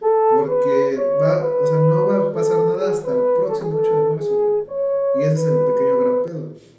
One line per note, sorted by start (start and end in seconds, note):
0.01 0.47 A4
0.47 0.94 B4
0.95 1.40 C#5
1.40 2.33 B4
2.33 2.78 A4
2.78 3.01 G#4
3.03 3.48 B4
3.48 3.60 A4
3.61 3.71 G#4
3.71 4.17 A4
4.17 4.64 G#4
4.67 5.35 C#5
5.35 6.28 B4